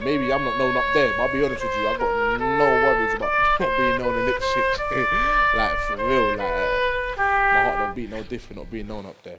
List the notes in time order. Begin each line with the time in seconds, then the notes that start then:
0.00 C#5
1.59 C5
1.98 A#4
2.39 A4
3.21 D5
3.59 C5
4.02 B4
4.40 C5
4.77 D5
5.97 C5
6.38 B4
7.16 G4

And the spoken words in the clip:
Maybe I'm not known up there, but I'll be honest with you, I got no worries about not being known in Ipswich. like for real, like uh, my heart don't beat no different not being known up there.